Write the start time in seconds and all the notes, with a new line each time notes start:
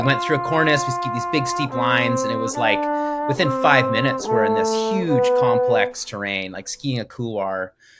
0.00 F4
1.70 C4
2.53 D4
3.39 C4
4.24 A3
5.06 B3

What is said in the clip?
we went through a cornice, we skied these big steep lines, and it was like within five minutes, we're in this huge complex terrain, like skiing a couloir.